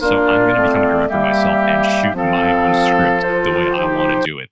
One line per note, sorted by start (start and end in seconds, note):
0.00 0.54 A#3
0.00 0.54 D4
0.00 1.07 F4
0.00 1.08 D5
0.54 1.09 A3
0.54 1.08 C4
1.08 2.13 G3
1.08 2.14 A#3
1.08 2.16 G4
1.08 2.15 E5
2.13 4.25 F3
2.13 3.21 C4
2.13 3.77 A4
2.13 3.22 F5
3.22 3.77 F4
3.22 4.25 C5
3.77 4.25 D#4
3.77 4.25 G4